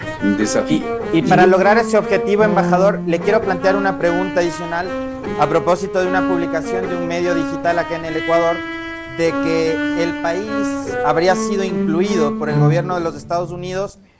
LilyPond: \new Staff \with { instrumentName = "double bass" } { \time 4/4 \tempo 4 = 149 dis'8 d'8 c'4 ais8 gis8 g4 | a4 ais4 f2 | ais8 c'8 cis'4 d'4 dis'4 | c'4 gis2 cis'4~ |
cis'8 ais8 c'4 cis'4 dis'4 | e'2. cis'4 | d'2 cis'4 b4 | a4 g4 a4 d4 | }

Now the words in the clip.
desafío. Y, para lograr ese objetivo, embajador, le quiero plantear una pregunta adicional a propósito de una publicación de un medio digital acá en el Ecuador, de que el país habría sido incluido por el gobierno de los Estados Unidos